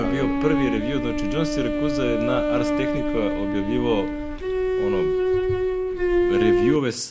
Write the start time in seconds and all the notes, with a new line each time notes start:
0.00 C#4
0.79 D4
4.41 F#4
5.96 F4